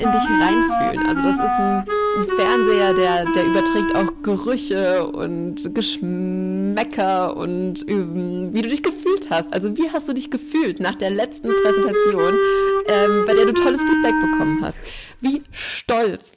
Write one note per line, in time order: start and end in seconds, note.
0.02 0.24 B3
0.24 0.46 D#4
0.46 0.69 E4
0.69 0.92 A#3
0.95 1.14 D#4
1.14 1.36 C#4
1.36 1.82 B3
1.86 2.26 G#4
2.26 3.18 F#4
3.23 4.12 E4
4.12 11.45 D4
11.46 11.90 G4
11.90 12.13 G#4
12.15 12.84 G4
12.84 13.28 G#4
13.28 13.51 G4
13.51 13.74 F4
13.74 14.66 D#4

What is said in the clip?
in dich reinfühlen. Also das ist ein, ein, Fernseher, der, der überträgt auch Gerüche und Geschmäcker und ähm, wie du dich gefühlt hast. Also wie hast du dich gefühlt nach der letzten Präsentation, ähm, bei der du tolles Feedback bekommen hast? Wie stolz